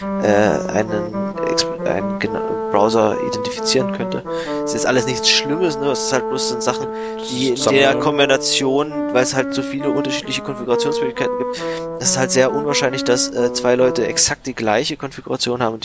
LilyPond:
\new Staff \with { instrumentName = "bassoon" } { \time 4/4 \tempo 4 = 135 g4 fis4 f8 g8 e4 | f8 g8 a2 b4 | a8 g8 fis8 e8 d4 a4~ | a1~ |
a4 d2. | d'4 cis'4 d'4 gis4 | ais4 b4 e4 fis4 | a8 b8 cis'4 b,4 e4 | }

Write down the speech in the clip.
äh, einen, einen Browser identifizieren könnte. Das ist jetzt alles nichts Schlimmes, ne? Es ist halt bloß sind Sachen, die in der Kombination, weil es halt so viele unterschiedliche Konfigurationsmöglichkeiten gibt, das ist halt sehr unwahrscheinlich, dass äh, zwei Leute exakt die gleiche Konfiguration haben und